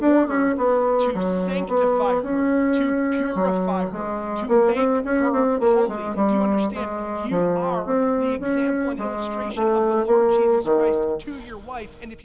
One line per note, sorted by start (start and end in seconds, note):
0.00 0.27 D4
0.27 0.55 C#4
0.57 1.13 B3
1.14 1.67 F#3
1.67 2.22 B3
2.22 3.34 C#4
3.35 3.91 F#3
3.91 4.47 G#3
4.48 4.74 A#3
4.74 5.02 C4
5.04 5.32 C#4
5.32 5.59 C4
5.59 5.87 A#3
5.88 6.15 G#3
6.15 6.71 G3
6.74 7.29 G#3
7.29 7.85 F3
7.85 8.39 C4
8.39 8.95 C#4
8.97 9.54 G#3
9.55 10.06 A3
10.06 10.62 A#3
10.64 11.20 D#3